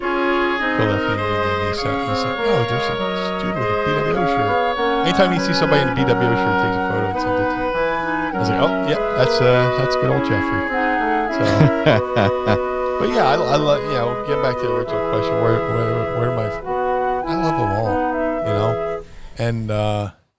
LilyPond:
<<
  \new Staff \with { instrumentName = "flute" } { \time 4/4 \tempo 4 = 101 cis''4 dis''2 f''4~ | f''4 dis''2 f''4 | fis''4 gis''4 fis''2~ | fis''4 gis''4 fis''8 e''4. |
dis''4 cis''4 fis''4 e''4 | dis''1~ | dis''4 e''2. | fis''4 gis''4 fis''8 e''4. | }
  \new Staff \with { instrumentName = "oboe" } { \time 4/4 gis'4. ais'8 c''4 cis''4~ | cis''2 c''4 cis''4~ | cis''4 b'4 ais'2 | b'2 ais'4 b'4~ |
b'4 gis'2~ gis'8 ais'8 | b'1~ | b'1~ | b'1 | }
  \new Staff \with { instrumentName = "clarinet" } { \time 4/4 f'4 dis'4 gis'2 | ais'2 gis'2 | cis'1 | dis'4 e'8 dis'8 cis'4 gis'4 |
fis'4 e'4 dis'4 e'4 | fis'2. gis'4 | a'8 fis'8 gis'2. | fis'4 e'4 dis'4 gis'4 | }
  \new Staff \with { instrumentName = "bassoon" } { \time 4/4 cis'4 c'4 gis4 cis'8 c'8 | ais8 gis8 fis4 gis4 cis'8 b8 | ais8 gis8 fis8 f8 fis2 | b4 e4 fis4 gis8 ais8 |
b4 cis'4 c'8 a8 cis'4 | b2 a4 gis4 | b4 e2. | b4 e'4 b4 e4 | }
>>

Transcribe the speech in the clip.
Philadelphia Union game. He said he's like, "Yo, there's a this dude with a BWO shirt." Anytime he sees somebody in a BWO shirt, he takes a photo and sends it to me. I was like, "Oh, yeah, that's uh, that's good old Jeffrey." So, but yeah, I, I love you know getting back to the original question. Where where where do my I love them all, you know, and uh,